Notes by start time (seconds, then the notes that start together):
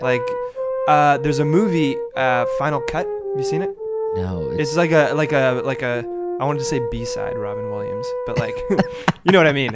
0.00 B4
0.55 C5
1.11 A#4
2.13 C5
2.69 A#4
2.95 G#4
3.20 G4
3.76 A4
4.28 A#4
5.90 F4
6.43 A#4
6.95 B4